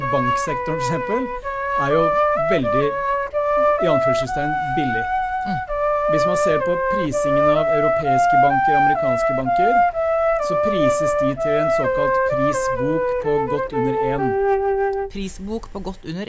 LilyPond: \new Staff \with { instrumentName = "flute" } { \time 4/4 \tempo 4 = 127 cis''4 b'2 cis''4 | d''4 e''8 d''8 cis''4 d''4 | e''4 fis''2. | d''2 c''4 d''4 |
e''4 f''4 g''4 e''4 | f''4 e''4 d''2 | e''4 c''4 d''8 c''8 b'4 | a'8 b'16 c''16 a'4 g'2 | }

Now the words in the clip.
banksektoren, f.eks er jo veldig i anførselstegn billig. Mm. Hvis man ser på prisingen av europeiske banker, amerikanske banker, så prises de til en såkalt prisbok på godt under én. Prisbok på godt under